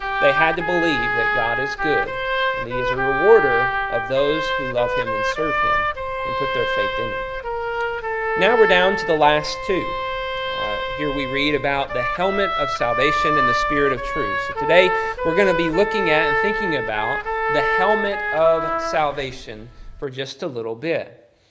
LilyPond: \new Staff \with { instrumentName = "oboe" } { \time 4/4 \tempo 4 = 101 g'4 gis'2 g'8 c''8~ | c''8 b'8 g'2 c''4 | b'8 c''8 d''4 c''2~ | c''8 ais'4 a'2 c''8~ |
c''1 | d''8 e''4 d''2 cis''8~ | cis''8 a'4 b'4 a'4.~ | a'8 gis'8 a'4. gis'8 e'4 | }